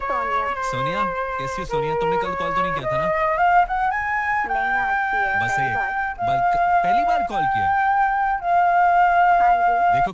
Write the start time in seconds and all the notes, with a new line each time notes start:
0.00 C#5
0.55 C5
1.69 A#4
2.24 C#5
2.82 D#5
3.37 F5
3.67 F#5
3.90 G#5
4.48 G5
6.17 F5
7.30 G5
8.40 F5